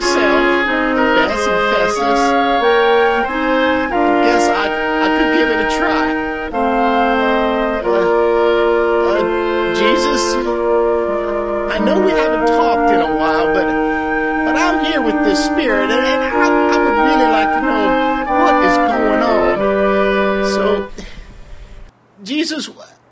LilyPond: <<
  \new Staff \with { instrumentName = "flute" } { \time 4/4 \tempo 4 = 92 cis''4 dis''2 f''4 | g''4 gis''4 f''4 g''4~ | g''2 f''4 dis''4 | d''2 c''2 |
d''2 dis''4 f''4 | g''1 | gis''2 g''4 gis''4 | g''8 f''8 dis''4 d''2 | }
  \new Staff \with { instrumentName = "oboe" } { \time 4/4 gis'4. ais'8 c''4 cis''4~ | cis''4 c''4 ais'2~ | ais'2 c''2 | ais'2 c''2 |
ais'1~ | ais'1 | c''4 ais'2 c''4 | d''4 g'8 a'8 b'2 | }
  \new Staff \with { instrumentName = "clarinet" } { \time 4/4 f'4 dis'4 gis'2 | ais'4 dis'4 f'4 dis'4~ | dis'2 c'2 | f'1~ |
f'2 dis'4. d'8 | dis'1~ | dis'4 f'4 dis'2 | d'4 dis'8 f'8 g'2 | }
  \new Staff \with { instrumentName = "bassoon" } { \time 4/4 cis'4 c'4 gis4 cis'4 | ais4 c'4 d'4 dis'4~ | dis'2 a2 | ais2 a2 |
ais4 gis4 g8 dis8 ais4 | dis2 dis'4 d'4 | c'4 d'4 dis'4 c'4 | b4 c'4 g2 | }
>>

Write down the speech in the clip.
self and Bess and Festus. I guess I, I could give it a try. Uh, Uh, Jesus, I know we haven't talked in a while, but but I'm here with this spirit, and, and I, I would really like to know what is going on. So, Jesus,